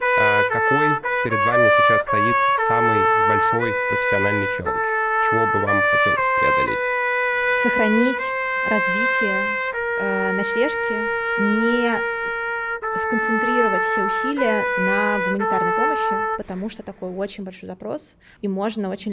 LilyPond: \new Staff \with { instrumentName = "trumpet" } { \time 4/4 \tempo 4 = 117 b'4 a'4 b'8 cis''8 d''4 | cis''4 a'2 b'4~ | b'4 a'2 d''4 | c''4 b'2. |
c''2. ais'4~ | ais'1~ | ais'4 a'2. | b'2 a'2 | }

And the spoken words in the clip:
Какой перед вами сейчас стоит самый большой профессиональный челлендж? Чего бы вам хотелось преодолеть? Сохранить развитие э, ночлежки, не сконцентрировать все усилия на гуманитарной помощи, потому что такой очень большой запрос, и можно очень